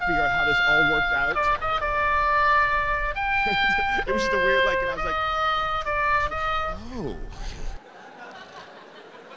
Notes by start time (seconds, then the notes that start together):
0.00 F5
1.34 D5
1.60 D#5
1.80 D5
3.15 G5
4.06 C5
4.96 D#5
5.85 D5
6.30 D#5